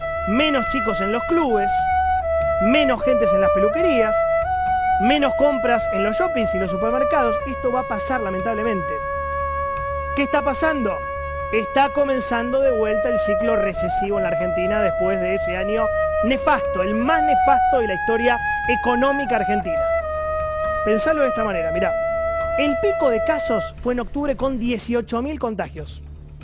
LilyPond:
\new Staff \with { instrumentName = "flute" } { \time 4/4 \tempo 4 = 81 e''2 fis''4 e''4 | d''4 e''4 fis''4 e''4~ | e''4 d''4 cis''2~ | cis''1~ |
cis''4 dis''4. e''16 fis''16 e''4~ | e''4 dis''4 cis''4 fis''4 | gis''2 fis''8 e''8 dis''4~ | dis''4 e''2. | }